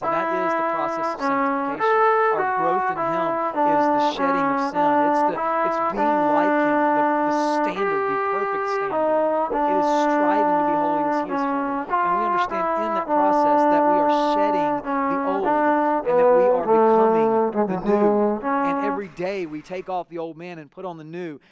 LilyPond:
\new Staff \with { instrumentName = "trombone" } { \time 4/4 \tempo 4 = 101 e'2 cis'4 a'4 | fis'4 e'4 d'4 cis'4 | d'4 e'4 d'2~ | d'4 g'2 dis'4 |
d'2. cis'4 | f'4 e'4 d'2~ | d'4 cis'4 d'4 b4 | a4. gis16 fis16 gis4 cis'4 | }